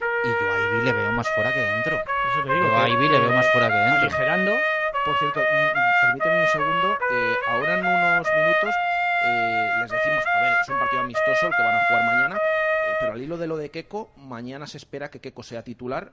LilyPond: \new Staff \with { instrumentName = "trumpet" } { \time 4/4 \tempo 4 = 146 ais'2. dis''4~ | dis''4 cis''4 c''4 cis''4 | dis''4 f''4 dis''2 | cis''4 dis''4 f''4 dis''4 |
cis''4 b'4 cis''8 dis''8 f''4 | dis''4 f''2. | dis''4 f''4 cis''4 dis''4 | f''2 dis''2 | }